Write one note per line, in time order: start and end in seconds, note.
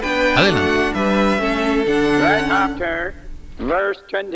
0.00 0.46 B3
0.00 1.38 D4
0.00 0.46 B4
0.00 0.48 G5
0.46 0.92 A3
0.46 0.94 F#4
0.46 0.93 F#5
0.93 1.38 G3
0.93 1.40 B4
0.93 1.85 E5
1.38 1.84 A3
1.38 1.84 C#4
1.38 2.78 A4
1.85 2.77 D3
1.85 2.32 D4
1.85 2.78 F#5
2.34 2.79 C#4